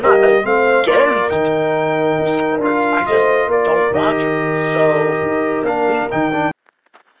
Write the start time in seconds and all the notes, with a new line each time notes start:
0.00 G3 A#3 G4 D#5
0.42 A3 C4 C5 F5
0.87 A#3 F4 A#4 D5
1.29 D#3 D#4 G5
2.19 D#4
2.58 D4 F4 F5
3.06 A3 C5 D#5
3.47 A#3 A#4 D5
3.91 D#3 G4 D#5
5.22 D#4
5.63 A#3 D4 F5
6.10 D#3 D#4 G5
6.32 D4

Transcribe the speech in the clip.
not against sports. I just don't watch them. So that's me.